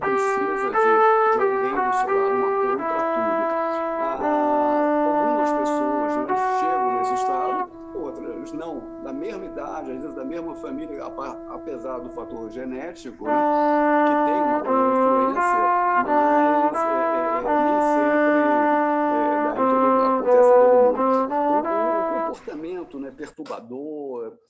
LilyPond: \new Staff \with { instrumentName = "trombone" } { \time 4/4 \tempo 4 = 86 g'4 a'4 g'8 fis'8 g'4 | e'2 d'2~ | d'4 fis'2 e'4~ | e'1~ |
e'2. d'4~ | d'4 c'4 f'4 d'4 | e'4 d'2. | c'4 b4 c'8 d'8 e'4 | }